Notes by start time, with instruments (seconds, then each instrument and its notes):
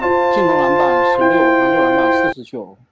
0.00 trombone F4, tuba F4, horn C5, trumpet A5
1.18 tuba E4, trumpet G5